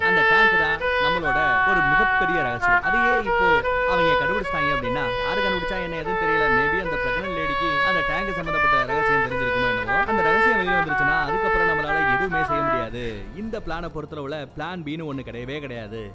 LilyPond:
\new Staff \with { instrumentName = "oboe" } { \time 4/4 \tempo 4 = 149 a'2 b'4 fis'4~ | fis'2~ fis'8 f'8 fis'4 | ais'4 b'2 cis''4 | b'2. a'4~ |
a'4 b'4 cis''2~ | cis''4 d''4 a'4 b'4~ | b'8 g'8 a'4. g'8 fis'4 | a'4. g'4 fis'8 e'4 | }